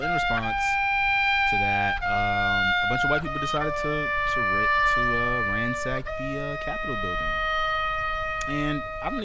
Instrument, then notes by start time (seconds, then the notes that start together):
oboe
0.00 F5
0.42 G5
2.00 F5
3.24 D#5
3.60 D5
6.05 D#5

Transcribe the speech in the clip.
in response, to that, um, a bunch of white people decided to to to uh, ransack the uh, Capitol building, and I don't